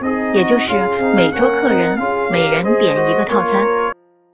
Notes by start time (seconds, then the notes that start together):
0.00 C4 D#4 G#4 D#5
0.35 F#4
0.67 C#4 F4 G#4 F5
0.98 C4 D#4
1.32 A#3 C#4 A#4 F#5
1.65 C4 D#4
1.96 C#4 F4 G#4 F5
2.30 G4 A#4
2.62 G#3 G#4 C5 D#5
2.95 F#4
3.27 A#3 F4 A#4 C#5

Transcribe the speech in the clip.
也就是每桌客人每人点一个套餐。